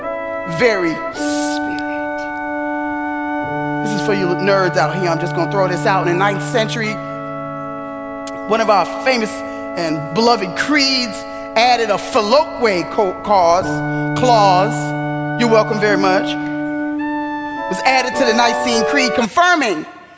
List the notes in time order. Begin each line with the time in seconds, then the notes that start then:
0.00 C#4 E4 A4 E5
1.14 D4 F#5
3.43 D3
6.79 A3 C#4 E5
13.60 D3 D4 F#5
15.86 D4
16.98 A5
17.55 C#4 E4
18.12 B3 F#4 D5
18.70 A3 G#5
18.97 F#5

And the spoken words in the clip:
very spirit. This is for you nerds out here. I'm just going to throw this out. In the ninth century, one of our famous and beloved creeds added a clause, clause, you're welcome very much, was added to the Nicene Creed, confirming